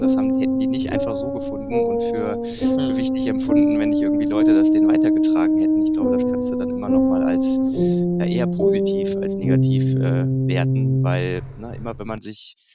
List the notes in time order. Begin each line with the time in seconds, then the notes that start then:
0.00 C4
0.92 C#4
1.71 A#3
2.61 C4
3.48 D4
4.31 D#4
6.00 B3
6.87 C4
7.76 F3
8.58 G3
9.43 C3